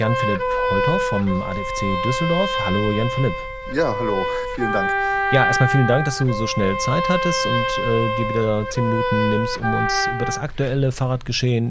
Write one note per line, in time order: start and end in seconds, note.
0.00 0.38 C5
0.38 1.21 B4
1.26 3.76 C5
3.76 4.58 B4
4.58 6.25 G4
6.27 8.75 C5
8.75 9.58 B4
9.61 10.45 G4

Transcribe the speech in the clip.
Jan-Philipp Holthoff vom ADFC Düsseldorf. Hallo Jan-Philipp. Ja, hallo, vielen Dank. Ja, erstmal vielen Dank, dass du so schnell Zeit hattest und äh, dir wieder zehn Minuten nimmst, um uns über das aktuelle Fahrradgeschehen